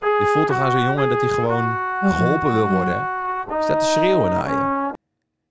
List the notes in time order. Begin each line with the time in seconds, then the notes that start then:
0.02 G#4
0.50 F#4
0.97 G#4
1.49 F#4
3.50 D#4
4.44 C#4